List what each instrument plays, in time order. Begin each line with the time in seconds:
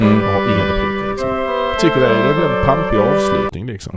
0.00 bassoon G3, clarinet G4, oboe B4, flute D5
1.17 bassoon C4, oboe C5, flute E5
1.45 bassoon B3
1.75 bassoon A3, clarinet A4
2.06 bassoon G3
2.35 bassoon F#3, flute D5
2.93 bassoon G3, clarinet G4, oboe B4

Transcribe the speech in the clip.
Mm. Och har inga mm. repliker liksom. Jag tycker det, det blir en pampig avslutning liksom.